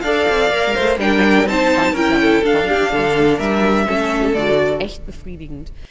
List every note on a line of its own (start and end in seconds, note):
0.00 0.27 D4
0.00 0.51 A4
0.00 0.74 D5
0.00 0.96 F5
0.28 0.49 C4
0.49 0.73 A#3
0.49 0.99 A#4
0.74 0.97 A3
0.74 0.98 C5
0.97 1.45 G3
0.97 1.46 D4
0.97 1.48 A#4
0.97 1.47 G5
1.45 1.92 C4
1.45 1.94 D#4
1.45 1.91 C5
1.45 1.95 A5
1.91 2.40 C#4
1.91 2.43 E4
1.91 2.15 A#4
1.91 2.44 G5
2.20 2.68 A4
2.43 3.86 D4
2.43 2.92 D4
2.43 3.39 F5
2.68 2.92 G4
2.92 3.39 D3
2.92 3.37 A4
3.37 3.87 G3
3.37 3.85 A#4
3.37 4.33 E5
3.86 4.34 A3
3.86 4.34 C#4
3.86 4.83 A4
4.33 4.82 D3
4.33 4.85 F#4
4.33 4.82 D5